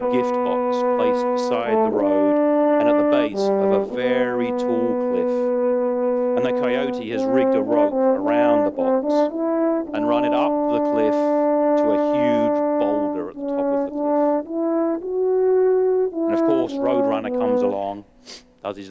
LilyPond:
\new Staff \with { instrumentName = "horn" } { \time 4/4 \tempo 4 = 108 b2. a8 d'8~ | d'2 g4 b4~ | b1~ | b8. c'4 d'8 c'8 d'4 c'16~ |
c'16 d'8 e'4 d'2~ d'16~ | d'1 | cis'4 d'4 e'4 fis'4~ | fis'4 e'4 cis'4 b4 | }